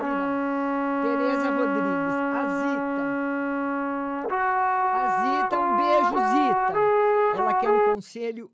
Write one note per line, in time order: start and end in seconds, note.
0.00 4.29 C#4
4.29 5.51 F#4
5.51 6.12 F4
6.14 6.73 F#4
6.73 7.35 G#4
7.37 7.65 F#4
7.65 7.95 G#4